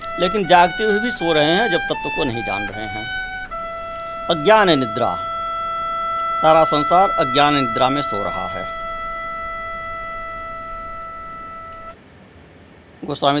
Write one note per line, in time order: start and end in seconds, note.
0.00 0.38 E5
0.42 1.19 F#5
1.19 1.92 G5
1.92 2.31 A5
2.32 2.71 G5
2.71 3.48 F#5
3.50 11.94 E5